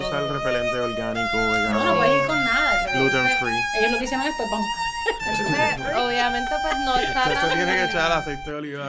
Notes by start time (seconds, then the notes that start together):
0.00 D#5
1.14 F5
1.72 C#5
2.29 F5
2.86 G5
3.44 G#5
4.05 A#5
5.19 A5
5.77 G5